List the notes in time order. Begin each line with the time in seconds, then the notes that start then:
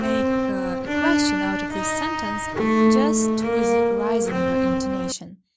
0.00 C4
0.86 D4
1.70 D#4
2.58 A3
3.43 A#3
4.31 C4